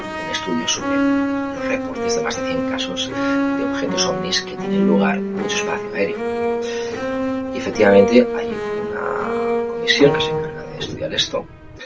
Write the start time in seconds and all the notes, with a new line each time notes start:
0.00 D#4
0.79 C#4
1.55 C4
1.94 A#3
2.33 C4
3.10 C#4
3.86 F#3
4.62 G3
5.40 G#3
6.16 A#3
6.96 C4
7.74 A#3
8.50 G#3
9.22 A#3
10.03 D#3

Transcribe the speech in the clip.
un estudio sobre mm, los reportes de más de 100 casos de objetos ovnis que tienen lugar en su espacio aéreo. Y efectivamente hay una comisión que se encarga de estudiar esto,